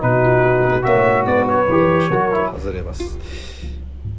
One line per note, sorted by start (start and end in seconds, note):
0.00 0.85 B2
0.00 0.82 D#4
0.00 0.84 F#4
0.00 0.83 B4
0.82 1.26 A#3
0.82 1.65 F#4
0.82 1.26 C#5
0.82 1.25 E5
1.26 1.67 B3
1.26 2.10 B4
1.26 1.47 D5
1.49 2.53 C#5
1.68 2.10 E3
1.68 2.11 G4
2.10 2.53 F#3
2.10 2.32 F#4
2.10 2.52 A#4
2.32 2.52 E4